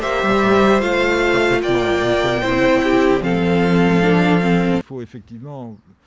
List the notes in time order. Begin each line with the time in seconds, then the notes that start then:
0.00 A#3 G4 C5 E5
0.22 G3
0.79 A3 F4 F5
1.62 A#3 D5 G5
2.41 C4 E4 C5
2.83 G4
3.20 F3 C4 A4 F5
4.02 D4
4.40 C4